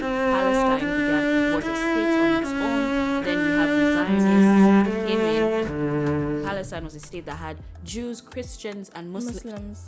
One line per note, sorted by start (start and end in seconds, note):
0.00 0.80 C4
0.80 1.61 D4
1.61 2.43 E4
2.43 3.24 C#4
3.25 4.06 D4
4.06 4.85 G3
4.85 5.66 A3
5.67 6.48 D3